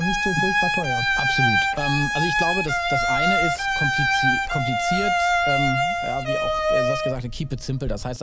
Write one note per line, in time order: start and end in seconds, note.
0.00 0.83 G#5
0.83 1.73 G5
1.77 2.67 G#5
2.67 3.57 F5
3.57 4.47 G5
4.49 6.25 F5
6.25 7.14 D#5